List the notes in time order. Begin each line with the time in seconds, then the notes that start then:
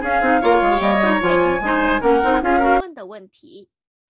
0.00 C#4 G#4 F5
0.21 C4 D#4
0.41 A#3 F4 C#5
0.61 G#3
0.79 G3 A#3 D#5
1.02 D#4
1.10 A#5
1.20 F3 F4 G#5
1.60 G#3 D#4 C5
2.00 A#3 C#4 A#4 F#5
2.23 C4 D#4
2.41 C#4 F4 G#4 F5
2.59 F#4 A#4